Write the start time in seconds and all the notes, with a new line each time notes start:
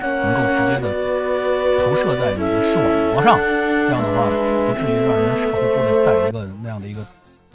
0.00 A#3 C#4 C#5 F#5
0.77 B3 F#4 B4 D5
2.36 C#4 E4 A4 E5
3.16 D4 F#5
3.96 G#3 B4 E5
4.74 A3 C4 A4
5.13 B3
5.53 A3 C5